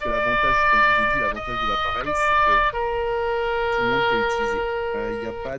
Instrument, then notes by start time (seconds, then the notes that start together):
oboe
0.00 D5
1.34 D#5
2.05 D5
2.73 A#4